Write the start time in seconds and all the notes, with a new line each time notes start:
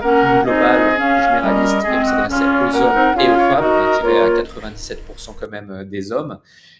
0.00 A#3 C#4 A#4 F#5
0.44 C4 D#4 G#4 D#5
0.96 C#4 F5
1.42 G3 A#4 D#5
1.83 G#3 C4 G#4
2.05 F#4
2.26 C#3 C#4 F4 C#5
2.72 A#3 A#4 F#5
2.92 C4 D#4
3.13 C#4 F4 G#4 F5
3.37 C#5
3.56 D#4 F#4 A#4 D#5
4.00 A#3 F4 C#5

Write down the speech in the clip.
plus global, plus généraliste, et on s'adressait aux hommes et aux femmes. On a tiré à 97% quand même des hommes.